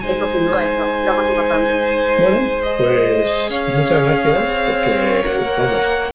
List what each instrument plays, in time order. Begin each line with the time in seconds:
0.00 cello G#3, viola D#4, violin C5 G#5
2.62 viola G#4, violin D#5
3.49 cello C#4, violin C#5 F5
4.36 cello C4
5.22 cello A#3, viola A#4, violin F#5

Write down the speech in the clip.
Eso sin duda es lo, lo más importante. Bueno, pues muchas gracias porque, vamos,